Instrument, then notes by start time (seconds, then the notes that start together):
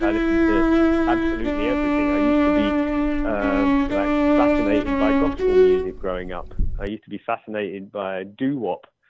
viola
0.00 E4
1.43 D4
3.40 C#4
3.90 D4
4.85 C#4
5.39 F#4